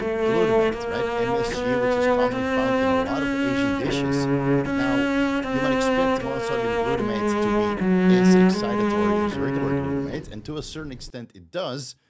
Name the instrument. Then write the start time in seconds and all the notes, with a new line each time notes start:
cello
0.00 A3
0.73 A#3
1.53 B3
2.31 C4
3.06 C#4
3.90 C#3
4.65 C#4
5.43 C4
6.20 A#3
6.98 G#3
7.80 F#3
8.53 G#3
9.32 C#3